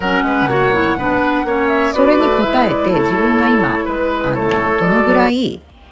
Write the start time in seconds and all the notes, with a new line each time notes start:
0.00 F#3 C#4 A#4 F#5
0.22 G#3 B4
0.46 A#3 F#4 C#5
0.73 E4
0.97 B3 D4 B4
1.44 A#3 C#4 C#5
1.68 E5
1.92 B3 F#4 B4 D5
2.18 A3
2.41 G#3 E4 E5
2.66 D5
2.88 A3 A4 C#5
3.84 G#3 B4
4.33 A3 A4 C#5
4.80 G#3 F#4 D5
5.06 F#3